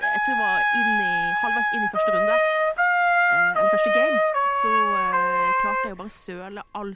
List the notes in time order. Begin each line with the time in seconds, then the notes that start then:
0.00 G#5
1.94 D#5
2.77 F5
3.55 D#5
4.33 C#5
5.12 C5